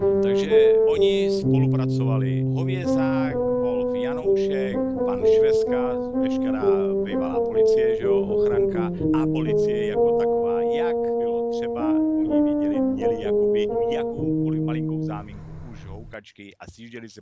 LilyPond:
\new Staff \with { instrumentName = "tuba" } { \time 4/4 \tempo 4 = 127 g4 a4 g4 c4~ | c2 c'4 b4~ | b4 g4 c'8 b8 a4 | b4 c'4 g4 c'8 ais8 |
a4 g8 gis8 g8 f8 dis4 | gis4 ais2.~ | ais4 dis'4 d'4 c'8 ais8 | gis4 ais4 dis2 | }